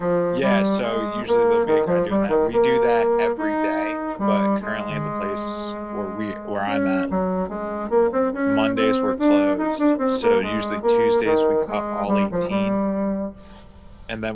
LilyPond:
\new Staff \with { instrumentName = "bassoon" } { \time 4/4 \tempo 4 = 144 f4 g4 gis4 ais4 | dis8 f8 g8 dis8 ais2 | dis'2 g4 gis4~ | gis1 |
cis'4 fis4 gis4 ais8 c'8 | cis'4 c'4 d'4 dis'8 d'8 | c'8 ais8 gis4 ais4 dis4 | gis4 g8 f8 g2 | }